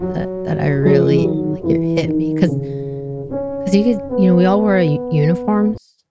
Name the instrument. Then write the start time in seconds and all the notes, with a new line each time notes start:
tuba
0.00 F#3
0.81 G#3
1.21 F#3
1.63 E3
2.04 D#3
2.47 C#3
3.30 C#4
4.09 B3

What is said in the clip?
that that I really Mm. like it hit me because because you could you know we all wore uniforms